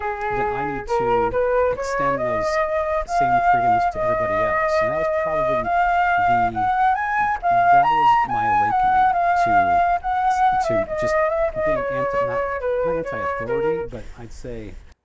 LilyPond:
\new Staff \with { instrumentName = "flute" } { \time 4/4 \tempo 4 = 138 gis'2 ais'4 b'4 | cis''4 dis''2 f''4~ | f''4 dis''2.~ | dis''4 f''2 fis''4 |
gis''4 f''4 ais''4 gis''4 | fis''4 f''2 fis''4~ | fis''8 e''8 dis''4 e''8 dis''8 cis''4~ | cis''4 b'4 cis''4 ais'4 | }